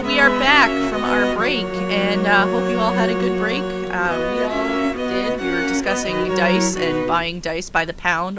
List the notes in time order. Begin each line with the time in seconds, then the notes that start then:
0.00 G#3 B3 B4 E5
0.45 A#3 C#4 F#4
0.92 B3 D#5
1.35 F#3 A#3 C#5
4.06 B3 D#5
4.50 A#3 C#4 E5
4.93 B3 D#5
5.37 A#3 C#4 F#5
5.83 B3 D#5
6.05 D#3 F#4 B4
6.28 F#3 A#4 C#5
6.53 E4
6.73 B2 D#4 F#4 B4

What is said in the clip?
we are back from our break, and uh, hope you all had a good break. Uh, we all did. We were discussing dice and buying dice by the pound